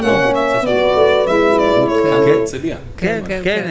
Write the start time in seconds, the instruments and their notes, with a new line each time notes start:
0.00 tuba A#3, saxophone C#4, horn C#5, violin F#5
0.34 violin E5
0.61 tuba B3, saxophone F#4, horn B4, violin D5
0.94 tuba A3
1.25 tuba G#3, saxophone E4, violin E5
1.58 violin D5
1.87 tuba A3, horn A4, violin C#5